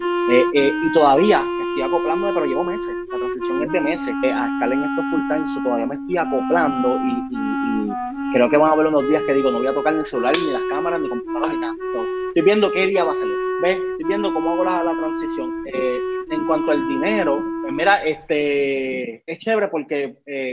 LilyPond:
\new Staff \with { instrumentName = "clarinet" } { \time 4/4 \tempo 4 = 107 f'4 dis'4 f'2~ | f'4. fis'8 f'8 dis'8 cis'4~ | cis'2. c'4~ | c'4 cis'4 b8 cis'8 dis'4 |
gis'2 fis'2 | e'4 fis'4 gis'4 fis'4~ | fis'4 e'2. | fis'4 e'2. | }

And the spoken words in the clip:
Eh, eh, y todavía estoy acoplándome, pero llevo meses, la transición es de meses eh, a estar en esto full time, so todavía me estoy acoplando y, y, creo que van a haber unos días que digo, no voy a tocar ni el celular, ni las cámaras, ni computadora, ni nada. estoy viendo qué día va a ser ese. ¿Ves? Estoy viendo cómo hago la, la transición. en cuanto al dinero, pues mira, este, es chévere porque